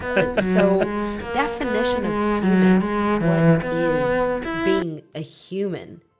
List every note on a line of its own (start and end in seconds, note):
0.00 0.38 B3
0.39 0.79 F#3
0.79 1.20 G#3
1.20 1.61 A#3
1.63 2.02 B3
2.02 2.42 G#3
2.42 2.81 F#3
2.81 3.20 G#3
3.20 3.61 E3
3.61 4.42 B3
4.44 4.82 E4